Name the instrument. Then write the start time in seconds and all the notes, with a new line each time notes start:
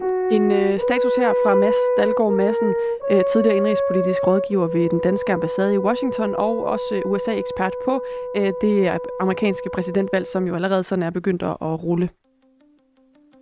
horn
0.00 F#4
0.77 B4
2.27 A#4
3.00 C#5
4.50 B4